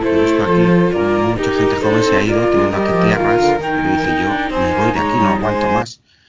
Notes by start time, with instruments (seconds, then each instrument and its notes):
0.00 cello A3, viola E4, violin A4, flute C5
0.46 cello F3, viola F4
0.92 cello A#3, violin A#4, flute D5
1.36 viola D#4, cello D#4, violin G4, flute A#4
1.80 cello D4, violin A4, flute C5
2.04 cello C4
2.25 cello A#3, viola F4, violin A#4, flute D5
2.52 cello G#3
2.69 cello G3, viola G4, flute D#5
2.92 cello F3
3.14 cello D#3, viola F4, flute F5
3.39 cello D3
3.59 cello D#3, viola D#4, flute G5
4.06 cello D#4
4.27 cello D4
4.50 cello C4, violin C5, flute G#5
4.72 cello A#3
4.94 cello G#3, violin C#5, flute A#5
5.18 cello G3
5.41 cello G#3, violin C5, flute G#5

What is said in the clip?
Yo he visto aquí como mucha gente joven se ha ido teniendo aquí tierras, pero dice yo me voy de aquí, no aguanto más.